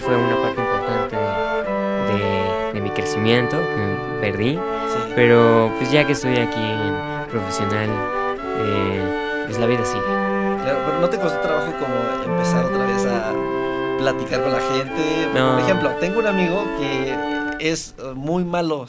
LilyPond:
<<
  \new Staff \with { instrumentName = "oboe" } { \time 4/4 \tempo 4 = 109 c''4 d''8 e''8 f''4 e''4~ | e''4 d''2.~ | d''16 e''4 fis''4 g''4 fis''8.~ | fis''4~ fis''16 e''4 d''4 e''8.~ |
e''16 fis''4 d''2 e''8.~ | e''16 f''4 e''4 d''4.~ d''16 | c''2 e''4 g''4 | fis''4 a''4. g''8 fis''4 | }
  \new Staff \with { instrumentName = "horn" } { \time 4/4 g'4 b'8 c''8 d''2 | cis''4 a'2.~ | a'1~ | a'4.~ a'16 g'8 fis'8 b'8 a'8.~ |
a'4~ a'16 b'2 c''8.~ | c''16 d''4 c''2 b'8. | g'2 c''4 a'4~ | a'1 | }
  \new Staff \with { instrumentName = "saxophone" } { \time 4/4 e'4 g'4 a'4 b'4 | a'4 fis'2.~ | fis'16 cis'4 d'4 e'4 d'8.~ | d'4~ d'16 cis'4 d'8 g'8 fis'8 e'16~ |
e'16 d'4 fis'4 g'4.~ g'16~ | g'2~ g'16 a'8. g'8. f'16 | e'2 g'4 e'4 | d'2 e'4 d'4 | }
  \new Staff \with { instrumentName = "cello" } { \time 4/4 c'4 b4 a4 g4 | a4 d2.~ | d16 a4 d'4 cis'4 d'8.~ | d'16 d4 a4 b4 cis'8.~ |
cis'16 d'4 b4 g4 c'8.~ | c'16 b4 c'4 f8. g4 | c2 c'4 cis'4 | d'2 cis'4 d'4 | }
>>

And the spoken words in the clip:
fue una parte importante de, de, mi crecimiento que perdí. Pero pues ya que estoy aquí en profesional, eh, pues la vida sigue. Claro, pero ¿no te costó trabajo como empezar otra vez a platicar con la gente? Por ejemplo, tengo un amigo que es muy malo